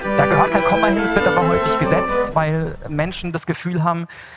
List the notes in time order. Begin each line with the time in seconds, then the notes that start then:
0.00 G3 G4 B4 D5
0.48 E3 E4 G5
0.93 A3 A4 F5
1.17 B3 D4
1.38 C4 E5
1.60 A3
1.83 F#3 D5
2.07 G#3 B3 B4